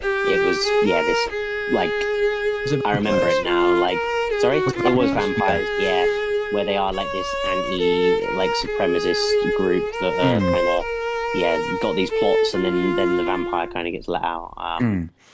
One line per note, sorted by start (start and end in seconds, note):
0.02 0.64 G4
0.64 0.85 G#4
0.85 1.28 A#4
1.29 3.02 G#4
3.04 3.44 C5
3.44 3.87 F4
3.88 4.30 A#4
4.30 4.52 G#4
4.52 4.73 F#4
4.75 4.96 F4
4.97 5.16 C#4
5.16 6.89 G#4
6.93 7.78 C#5
7.78 8.21 A4
8.21 8.64 A#4
8.65 9.92 G#4
9.92 10.35 A#4
10.39 10.79 C5
10.79 12.09 A#4
12.09 12.52 A4
12.52 13.82 F4